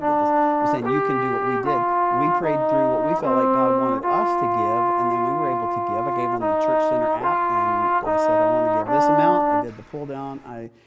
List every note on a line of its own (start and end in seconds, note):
0.00 0.80 D4
0.85 1.64 G4
1.64 2.43 F4
2.43 3.23 D#4
3.24 4.02 C4
4.02 6.40 F4
6.40 7.20 D#4
7.23 8.03 F4
8.05 8.85 D#4
8.86 9.66 D4